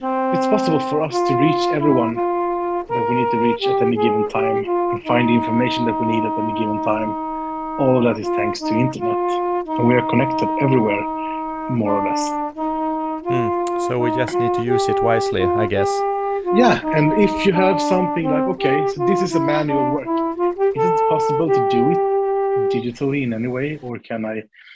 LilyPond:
\new Staff \with { instrumentName = "saxophone" } { \time 4/4 \tempo 4 = 84 c'4. f'4 e'8 f'4 | ais'4 g'8 gis'8 g'8 f'8 dis'4~ | dis'2.~ dis'8 f'8 | dis'8 f'4 dis'2~ dis'8~ |
dis'8 d'4 dis'4 f'4 dis'8 | f'8 g'4 f'8 g'4 f'8 dis'8~ | dis'8 d'4 c'8 g'8 f'8 e'8 d'8 | e'8 f'16 g'16 a'4 g'2 | }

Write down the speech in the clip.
It's possible for us to reach everyone that we need to reach at any given time and find the information that we need at any given time. All of that is thanks to internet, and we are connected everywhere, more or less. Hmm. So we just need to use it wisely, I guess. Yeah, and if you have something like, okay, so this is a manual work, is it possible to do it digitally in any way, or can I